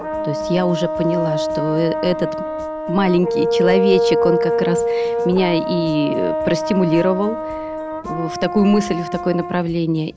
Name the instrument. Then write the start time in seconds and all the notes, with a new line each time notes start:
trombone
0.00 D#4
3.21 A#3
5.36 D#4
8.04 F4